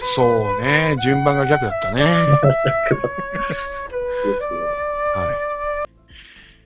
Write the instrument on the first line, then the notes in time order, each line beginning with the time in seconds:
flute
0.00 B4
0.96 F#5
1.69 E5
1.97 D5
2.43 E5
2.91 C#5
3.91 B4
4.40 D5